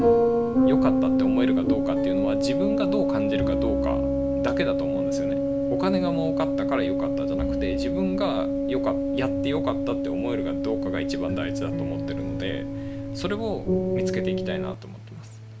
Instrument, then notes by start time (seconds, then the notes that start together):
tuba
0.00 A#3
0.54 C4
1.66 C#4
13.66 F#3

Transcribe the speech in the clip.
良かったって思えるかどうかっていうのは自分がどう感じるかどうかだけだと思うんですよね。お金が儲かったから良かったじゃなくて自分がよかやってよかったって思えるかどうかが一番大事だと思ってるのでそれを見つけていきたいなと思ってます。